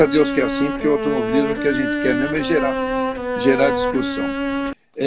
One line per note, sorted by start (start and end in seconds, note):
0.00 0.79 C#4
0.79 1.55 A3
1.55 2.34 D4
2.38 3.15 C4
3.15 3.94 B3
3.94 4.73 C#4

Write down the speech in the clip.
a Deus que é assim, porque o automobilismo que a gente quer mesmo é gerar, gerar discussão. É,